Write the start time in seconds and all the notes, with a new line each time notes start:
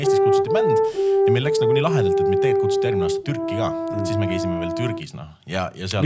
0.02 G4
0.46 A4
0.94 G4
1.42 A4
1.86 G4
3.24 E4